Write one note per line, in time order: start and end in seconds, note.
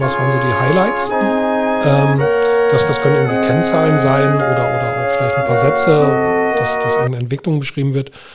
0.00 1.09 C#4
0.00 1.10 F4
0.00 2.17 G#4
0.00 1.08 C#5
1.09 2.18 C4
1.09 2.17 D#4
1.09 2.18 G#5
2.17 3.27 A#3
2.17 3.26 A#4
2.17 3.26 C#5
2.17 4.37 F#5
3.26 4.35 C4
3.26 5.44 G#4
3.26 4.90 D#5
4.35 5.45 C#4
4.35 6.00 F5
4.93 5.98 C#5
5.45 5.98 A#3
5.45 7.07 F#4
5.98 6.51 C4
5.98 6.53 A4
5.98 7.07 D#5
6.51 7.06 A#3
6.51 7.07 A#4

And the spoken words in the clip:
Was waren so die Highlights? Mhm. Das, das können irgendwie Kennzahlen sein oder, oder auch vielleicht ein paar Sätze, dass, dass irgendeine Entwicklung beschrieben wird,